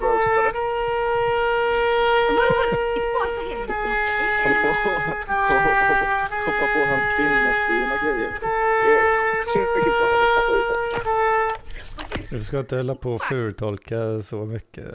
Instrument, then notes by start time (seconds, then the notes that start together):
oboe
0.00 A4
0.53 A#4
3.67 G#4
5.27 G4
6.29 G#4
8.42 A4
9.46 A#4
11.04 A4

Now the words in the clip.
roastare. Vadå, vad- det var så hemskt mot dig? Håller Eller på hoppa på hans kvinnosyn och grejer. Jag försöker bara lite skoja. Du ska inte hålla på och fultolka så mycket.